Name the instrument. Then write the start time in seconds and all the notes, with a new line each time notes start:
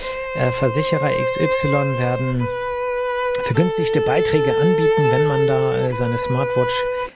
violin
0.00 C5
2.39 B4
3.53 A4
5.90 B4